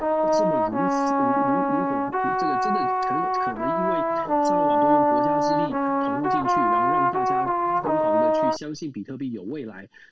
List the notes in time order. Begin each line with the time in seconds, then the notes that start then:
0.00 D#4
0.71 C#4
2.12 F#4
3.55 E4
4.27 D4
5.69 C#4
6.23 F#4
6.44 F4
7.13 F#4
7.46 F4
7.86 D#4